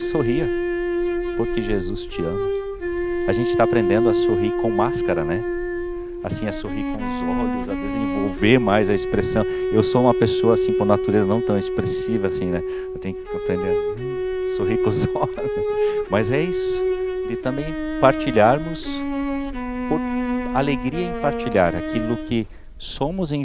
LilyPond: \new Staff \with { instrumentName = "viola" } { \time 4/4 \tempo 4 = 86 f'2. g'4 | f'1~ | f'4 dis'8 cis'8 b4 cis'4 | fis'1~ |
fis'2. gis'4 | fis'2 gis'4 fis'4~ | fis'4 dis'2 cis'4 | b2 ais4 dis'4 | }